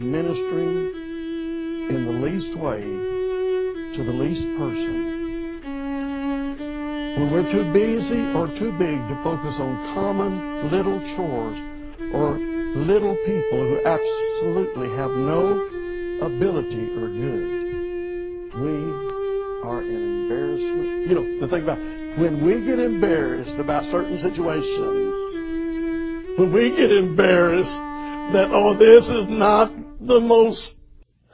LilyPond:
\new Staff \with { instrumentName = "viola" } { \time 4/4 \tempo 4 = 64 fis'4 e'2 fis'4 | e'2 cis'4 d'4~ | d'8 cis'8 d'2.~ | d'8. e'4 a'2 g'16~ |
g'8. f'2. g'16~ | g'4 f'2 dis'4 | e'4 d'4 g'4 e'4 | fis'4 d'2. | }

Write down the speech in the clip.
ministering in the least way to the least person. When we're too busy or too big to focus on common little chores or little people who absolutely have no ability or good, we are an embarrassment. You know, the thing about when we get embarrassed about certain situations, when we get embarrassed that, oh, this is not the most